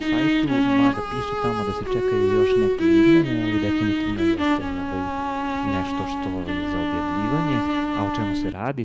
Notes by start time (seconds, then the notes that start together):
0.00 D#4
0.47 C#4
0.93 G#4
1.86 F#4
2.79 E4
3.24 D#4
4.17 E4
4.37 D4
4.60 C#4
6.47 D4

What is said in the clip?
sajtu, mada piše tamo da se čekaju još neke izmene, ali definitivno jeste ovaj, nešto što je za objavljivanje, a o čemu se radi,